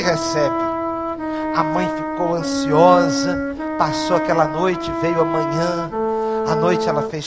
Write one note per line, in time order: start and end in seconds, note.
0.00 1.18 E4
1.18 2.35 D#4
2.37 3.55 C#4
3.57 4.71 D#4
4.71 5.89 E4
5.90 7.08 A3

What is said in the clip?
recebe. A mãe ficou ansiosa, passou aquela noite, veio amanhã. À noite ela fez